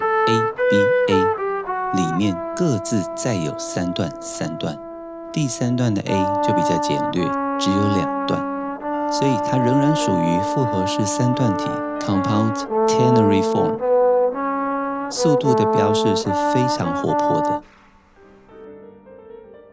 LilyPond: \new Staff \with { instrumentName = "trombone" } { \time 4/4 \tempo 4 = 109 a'4 b'4 a'8 g'8 fis'4 | e'1~ | e'2. d'4~ | d'4 cis'2. |
d'1~ | d'2 cis'4 a4~ | a4 b4 cis'4. b8 | a4. d'4 cis'8 d'4 | }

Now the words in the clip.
，A B A，里面各自再有三段三段，第三段的 A 就比较简略，只有两段，所以它仍然属于复合式三段体 （Compound Ternary Form）。速度的标示是非常活泼的。